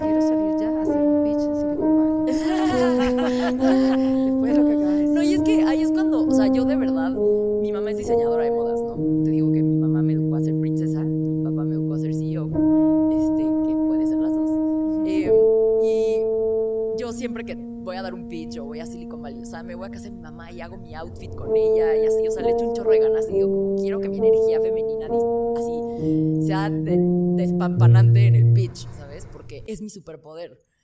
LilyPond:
\new Staff \with { instrumentName = "tuba" } { \time 4/4 \tempo 4 = 67 dis'4 d'4 dis'4 b4 | c'4 d'4 dis'4 c'4 | gis4 ais4 dis2~ | dis2 dis'2~ |
dis'4 a2 ais4~ | ais1 | a4 ais8 a8 g4 a4 | ais4 dis4 f4 ais,4 | }